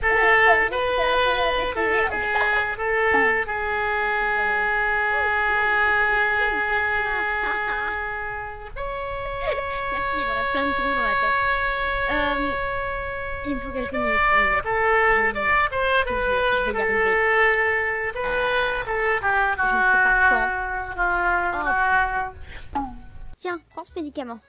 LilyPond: \new Staff \with { instrumentName = "oboe" } { \time 4/4 \tempo 4 = 86 a'4 b'4. a'8 gis'4 | a'4 gis'2.~ | gis'1~ | gis'8 cis''2.~ cis''8~ |
cis''1 | d''4 a'4 d''8 c''8 b'4 | a'2 b'4 a'8 g'8 | fis'2 f'4 fis'4 | }